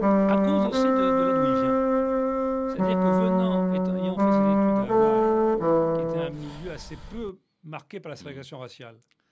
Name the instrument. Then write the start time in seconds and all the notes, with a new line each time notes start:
bassoon
0.00 G3
0.70 C4
2.77 F#3
4.15 G3
4.87 A3
5.59 E3